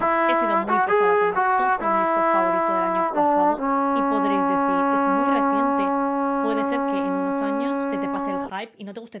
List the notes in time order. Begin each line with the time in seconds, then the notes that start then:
0.00 E4
0.68 F#4
0.88 G#4
1.35 F#4
1.80 E4
3.13 D4
3.57 C#4